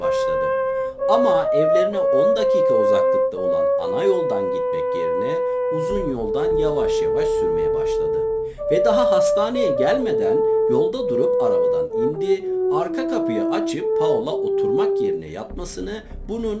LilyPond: \new Staff \with { instrumentName = "horn" } { \time 4/4 \tempo 4 = 126 c''2 cis''4 dis''4 | cis''4 c''2 cis''4 | b'1~ | b'4 a'2.~ |
a'2 d''2 | cis''8 d''8 a'2 b'4~ | b'4 a'8 g'8 fis'4 e'4~ | e'4 a'4 g'2 | }